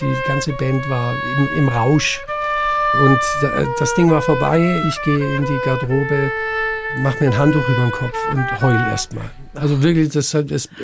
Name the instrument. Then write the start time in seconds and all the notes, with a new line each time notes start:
oboe
0.00 C5
0.48 C#5
2.27 D5
3.62 A#4
4.06 B4
4.51 E5
4.95 D5
5.19 C5
5.40 B4
5.89 A4
7.26 B4
8.12 A4
8.35 G4
8.59 F#4